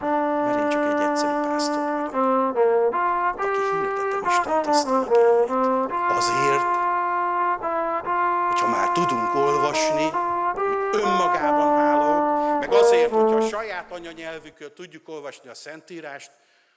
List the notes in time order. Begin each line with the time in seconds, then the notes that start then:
0.01 D4
2.12 C4
2.54 A#3
2.92 F4
3.38 G4
4.24 F4
4.47 D#4
4.65 D4
4.85 C4
5.07 A#3
5.47 C4
5.90 F4
7.62 E4
8.04 F4
9.71 D#4
10.13 F4
10.56 G4
11.02 F4
11.40 D4
12.68 A#3
13.09 A3